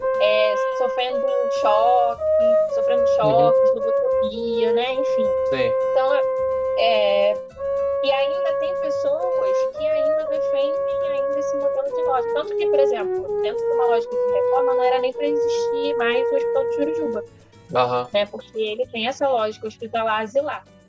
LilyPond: \new Staff \with { instrumentName = "horn" } { \time 4/4 \tempo 4 = 111 c''2 cis''2 | dis''4 cis''4 c''4 cis''8 c''8 | ais'4 c''2.~ | c''2 cis''2~ |
cis''4 c''4 dis''4 cis''4~ | cis''2 b'8 ais'8 gis'4 | fis'8 gis'8 ais'4 b'2 | ais'1 | }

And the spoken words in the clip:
É, sofrendo choque, sofrendo choques, uhum. né? Enfim. Sim. Então, é, e ainda tem pessoas que ainda defendem ainda esse modelo de lógica. Tanto que, por exemplo, dentro de uma lógica de reforma, não era nem para existir mais o Hospital de Jurujuba. Uhum. Né? Porque ele tem essa lógica hospitalar asilar.